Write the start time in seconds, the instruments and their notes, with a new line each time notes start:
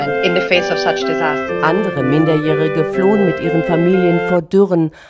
0.00 tuba A3, horn C4, clarinet C5, trumpet F5
0.50 tuba B3, horn G4, clarinet D5, trumpet G5
0.98 tuba C4, clarinet C5, trumpet E5
1.46 tuba F3, horn A4, trumpet D5
1.92 tuba D3, horn F4
1.98 clarinet B4
2.23 clarinet A4
2.42 tuba G3, horn G4, clarinet B4
2.92 tuba C4, clarinet C5, trumpet E5
3.15 tuba A#3
3.39 tuba A3, horn C4, trumpet F5
3.65 tuba G3, trumpet E5
3.89 tuba F3, horn A4, trumpet F5